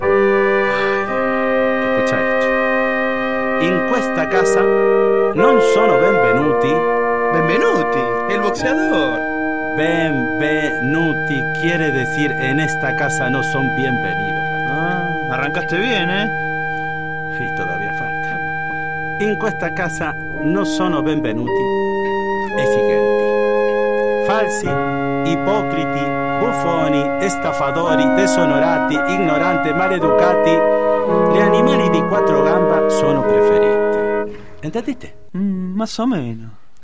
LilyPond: <<
  \new Staff \with { instrumentName = "trumpet" } { \time 4/4 \tempo 4 = 56 d''4 dis''2.~ | dis''4 f''4 d''2 | g''1~ | g''1~ |
g''1 | ais''4 gis''2 f''4~ | f''2 fis''4 f''4 | dis''4 cis''2 b'4 | }
  \new Staff \with { instrumentName = "horn" } { \time 4/4 b'4 c''2. | ais'4 c''4 ais'2~ | ais'1~ | ais'1~ |
ais'1~ | ais'4 c''2 gis'4~ | gis'1 | b'2 ais'4 gis'4 | }
  \new Staff \with { instrumentName = "trombone" } { \time 4/4 g'1~ | g'4 f'2. | dis'1~ | dis'1~ |
dis'1~ | dis'2. cis'4~ | cis'2 dis'4 cis'4 | dis'4 gis4 dis'2 | }
  \new Staff \with { instrumentName = "tuba" } { \time 4/4 g4 c'2. | g4 a4 ais2 | dis'2 dis2~ | dis1~ |
dis2. dis'4 | g4 gis2 cis4~ | cis4 cis'4 c'4 cis'4 | gis4 f4 g4 gis4 | }
>>